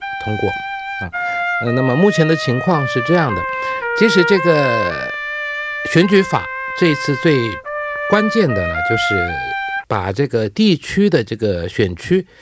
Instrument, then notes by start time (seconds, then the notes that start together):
trumpet
0.00 G5
1.12 F5
1.65 D#5
2.72 D5
3.28 C5
3.81 A#4
4.35 C5
4.90 D5
6.00 C5
7.64 D5
8.47 D#5
8.74 F5
9.28 G5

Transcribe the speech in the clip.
通过啊，呃，那么目前的情况是这样的，其实这个选举法这一次最关键的呢，就是把这个地区的这个选区